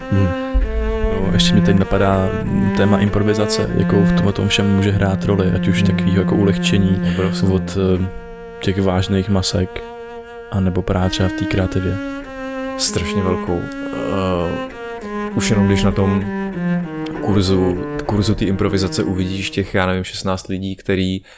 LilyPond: \new Staff \with { instrumentName = "cello" } { \time 4/4 \tempo 4 = 98 c'4 a4 f4 ais8 a8 | g4 a4 f4 ais4 | f1~ | f4 ais2.~ |
ais2 dis'4 cis'4 | c'4 gis4 cis'4. c'8 | ais8 gis8 g4 gis8 g8 f8 dis8 | d8 c8 d8 ais,8 dis2 | }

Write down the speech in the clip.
Mm. No, ještě mě teď napadá téma improvizace, jakou v tomhle tom všem může hrát roli, ať už hmm. takového jako ulehčení Obrovskou, od no. těch vážných masek, anebo právě třeba v té kreativě. Strašně velkou. Uh, už jenom když na tom kurzu, kurzu té improvizace uvidíš těch, já nevím, 16 lidí, který